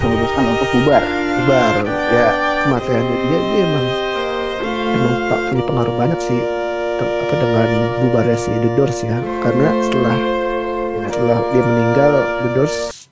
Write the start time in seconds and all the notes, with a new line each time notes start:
0.00 D#4 G4 A#4 D#5
0.92 D4 F4 F5
1.36 C5
1.83 B3 D4 D5 G5
2.74 C4 G4 C5 D#5
4.13 A#3
4.62 A3 F4 F5
5.52 A#3 A#4 D5
9.21 A3 C5
9.27 C5
11.09 A#3 A#4 D5